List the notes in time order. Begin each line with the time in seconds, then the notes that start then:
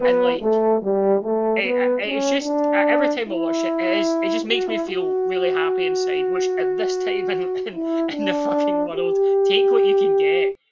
0.00 B3
0.41 A3
0.82 G3
1.22 A3
1.62 B3
2.05 C#4
2.39 D4
3.26 E4
4.48 F#4
4.67 E4
4.87 F#4
7.72 E4
8.11 D4
8.93 G4